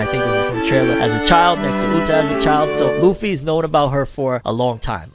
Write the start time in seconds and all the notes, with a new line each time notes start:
0.00 B3 G4 D5 G5
0.52 C#4 E4 A4 A5
0.79 G5
1.05 D4 F#5
1.55 G3 B4 E5
2.07 A3 C#4 A4
2.32 G4
2.57 D3 F#4 D5
2.63 A3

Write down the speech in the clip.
I think this is from trailer as a child next to Uta as a child. So Luffy's known about her for a long time.